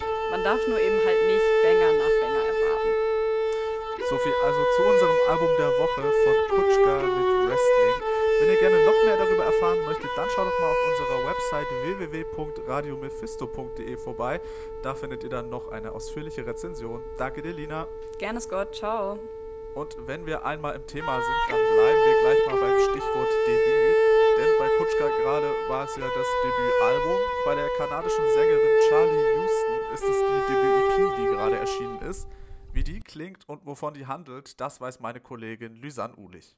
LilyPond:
\new Staff \with { instrumentName = "violin" } { \time 4/4 \tempo 4 = 60 a'1 | b'2 a'8 g'8 fis'8 b'8 | a'2 b'2 | a'1~ |
a'1~ | a'4 ais'8 a'4 g'8 a'4~ | a'2 b'2 | a'2 g'2 | }